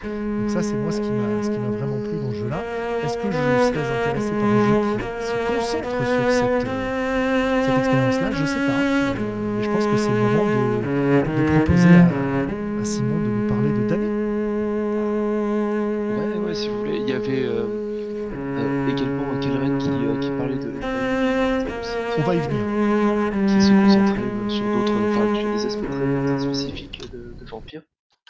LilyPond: \new Staff \with { instrumentName = "cello" } { \time 4/4 \tempo 4 = 72 gis2. ais4 | b8 ais8 gis4 ais4 b4 | c'2 cis'4 gis4~ | gis4 cis8 dis8 f8 cis8 gis4~ |
gis1~ | gis2 cis2~ | cis4 c'4 ais4 gis4 | g4 gis2 cis4 | }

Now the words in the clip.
Donc ça, c'est moi ce qui m'a ce qui m'a vraiment plu dans ce jeu-là. Est-ce que je serais intéressé par un jeu qui se concentre sur cette euh, cette expérience-là Je sais pas, euh, mais je pense que c'est le moment de de proposer à, à Simon de nous parler de Damné. Ouais, ouais, si vous voulez. Il y avait euh, euh, également Kelren qui, qui parlait de Undying et Immortal aussi. On va y venir. qui se concentrait sur d'autres, enfin, sur des aspects très, très spécifiques de, de Vampire.